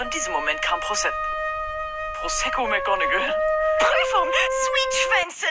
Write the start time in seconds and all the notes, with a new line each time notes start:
0.02 D#5
2.63 C#5
3.26 D#5
3.93 C5